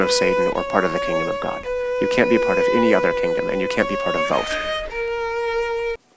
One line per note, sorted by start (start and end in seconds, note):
0.00 0.54 B4
0.55 1.63 C#5
1.63 3.78 B4
3.78 4.32 C#5
4.32 4.86 D#5
4.90 5.96 A#4